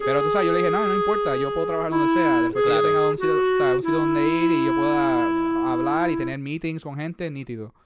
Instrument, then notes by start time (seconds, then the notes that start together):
clarinet
0.00 G#4
1.88 E4
2.51 G#4
3.18 F#4
3.81 E4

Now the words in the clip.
Pero tú sabes, yo le dije, no, no importa. Yo puedo trabajar donde sea. Después que Pues claro. yo tenga un sitio, o sea, un sitio donde ir y yo pueda Yeah. hablar y tener meetings con gente, nítido.